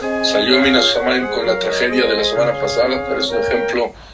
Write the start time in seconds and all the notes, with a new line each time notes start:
0.00 C4 G#4 D#5 G#5
0.46 C#4 C#5 F5
0.75 F4
0.94 A#3 F#4 F#5
1.17 G#3 G#4 C5
1.41 F#3 A#4 C#5 F5
1.68 D#5
1.88 G#3 G#4 C5
2.35 C#3 C#5 F5
2.82 C#4
3.05 C4
3.28 A#3 A#4 G5